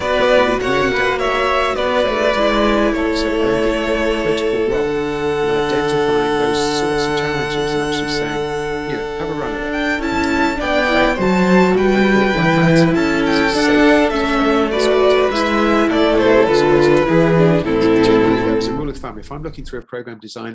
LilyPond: <<
  \new Staff \with { instrumentName = "violin" } { \time 4/4 \tempo 4 = 102 d''4 fis''4 e''4 d''4~ | d''4 cis''2. | fis''1~ | fis''1~ |
fis''8 g''8 a''4 g''4 a''4 | g''2 a''8 g''8 fis''4 | e''4 d''4 e''4 d''8 c''8 | b'2 a'2 | }
  \new Staff \with { instrumentName = "violin" } { \time 4/4 b'4 cis''8 b'8 cis''4 b'4~ | b'4 a'2.~ | a'1~ | a'1~ |
a'2 d''4 c''4 | b'2 a'2~ | a'4 b'2 a'4~ | a'4 gis'4 e'2 | }
  \new Staff \with { instrumentName = "viola" } { \time 4/4 fis'1 | e'1 | d'1~ | d'1~ |
d'4 e'4 d'8 e'8 fis'4~ | fis'4 e'2 d'4 | cis'4 fis'4 e'2 | f'4 e'8 d'8 c'2 | }
  \new Staff \with { instrumentName = "cello" } { \time 4/4 b4 ais2 b8 a8 | gis4 a2. | d1~ | d1 |
d'4 cis'4 b4 fis4 | g4 e4 cis'4 d'4 | a2 gis4 a4 | d4 e4 a,2 | }
>>